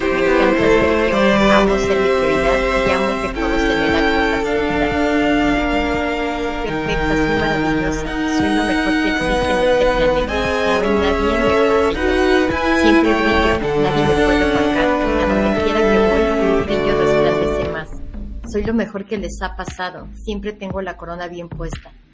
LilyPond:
<<
  \new Staff \with { instrumentName = "violin" } { \time 4/4 \tempo 4 = 108 c''2 d''4 e''4~ | e''2 g''2 | f''1 | g''2~ g''8 fis''4.~ |
fis''2~ fis''8 gis''4 e''8~ | e''4. fis''4 gis''4 g''8~ | g''8 fis''2. e''8~ | e''2 d''2 | }
  \new Staff \with { instrumentName = "violin" } { \time 4/4 g'4 a'8 c''4 b'8 c''4~ | c''2 a'2~ | a'2 ais'2~ | ais'1~ |
ais'8 b'2 dis''4 cis''8~ | cis''4. b'2 cis''8~ | cis''8 a'2 b'4. | a'4. g'8 fis'2 | }
  \new Staff \with { instrumentName = "viola" } { \time 4/4 e'2 g'2~ | g'2 e'2 | d'1 | dis'1~ |
dis'2~ dis'8 gis'4.~ | gis'8 a'4 fis'4 e'4.~ | e'8 d'2.~ d'8~ | d'4 cis'4 a2 | }
  \new Staff \with { instrumentName = "cello" } { \time 4/4 c'8 b8 a4 g4 c'4~ | c'2 cis'2 | d'2 ais2 | dis2~ dis8 dis'4.~ |
dis'8 b2 c'4 cis'8~ | cis'4. dis'4 e'4 a8~ | a8 d4 d'8 cis'8 b8 a8 g8 | a8 g8 a4 d2 | }
>>